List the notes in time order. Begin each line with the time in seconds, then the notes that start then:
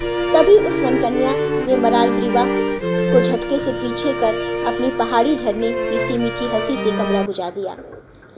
0.00 A#3 F4 A#4 D5
0.53 C#3 E4 G4 A#4
1.10 D3 D4 A4
1.38 F#4
1.55 C4
1.66 G3 A#3 D4 G4
2.23 D4 G4 A#4
2.79 F3 F4 A4 C5
3.33 A#3 A#4 D5
5.59 A3 C5
6.16 A#3 A#4 D5
6.46 A3
6.72 G3 G4 D#5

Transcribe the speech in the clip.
तभी उस वनकन्या ने मराल ग्रीवा को झटके से पीछे कर अपनी पहाड़ी झरने की सी मीठी हँसी से कमरा गुजा दिया।